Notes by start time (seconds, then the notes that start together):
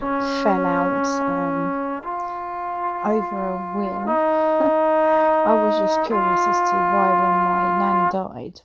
0.00 C#4
2.03 F4
4.06 D#4
6.10 F4